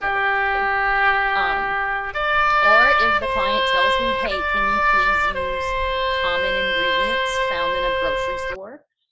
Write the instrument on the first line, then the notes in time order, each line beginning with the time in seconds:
oboe
0.01 G4
2.14 D5
3.21 C5
4.30 D5
5.34 C5